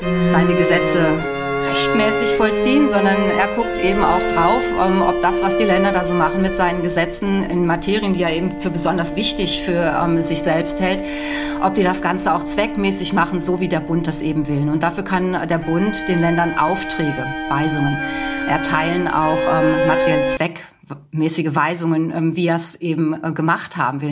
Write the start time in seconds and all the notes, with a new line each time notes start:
0.00 F3 F#4 C5 D#5
0.59 D#3
1.18 C#3 G#4 C#5 F5
2.38 G#3 C5 D#5
3.59 A3 F4 F5
4.79 A#3 A#4 D5
7.21 D4 F5
15.60 D#4 G5
17.97 C#4
19.20 C4 C5 G#5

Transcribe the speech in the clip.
seine Gesetze rechtmäßig vollziehen, sondern er guckt eben auch drauf, ähm, ob das, was die Länder da so machen mit seinen Gesetzen in Materien, die er eben für besonders wichtig für ähm, sich selbst hält, ob die das Ganze auch zweckmäßig machen, so wie der Bund das eben will. Und dafür kann der Bund den Ländern Aufträge, Weisungen erteilen, auch ähm, materielle zweckmäßige Weisungen, wie er es eben äh, gemacht haben will.